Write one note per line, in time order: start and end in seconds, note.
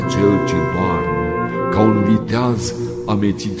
0.00 0.75 C3
0.00 0.76 E4
0.00 0.77 G4
0.00 2.22 C5
0.76 1.86 F3
0.76 1.51 F4
0.76 1.49 A4
1.49 2.25 C4
1.49 2.23 G4
1.86 2.23 E3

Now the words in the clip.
cel ce doarme, ca un viteaz amețit